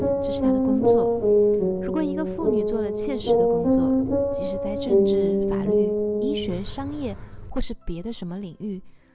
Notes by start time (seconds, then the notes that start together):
0.00 C#4
0.41 C4
0.83 A#3
1.21 G#3
1.58 F#3
2.43 G#3
3.26 A#3
3.64 C4
4.09 C#4
4.88 G3
5.65 G#3